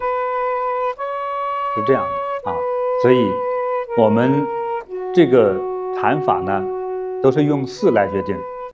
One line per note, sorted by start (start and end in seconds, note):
0.00 0.95 B4
0.96 2.41 C#5
2.42 3.86 B4
3.86 4.83 A#4
4.86 7.76 F#4
7.76 8.71 B4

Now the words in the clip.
是这样的啊。所以，我们这个禅法呢，都是用四来决定，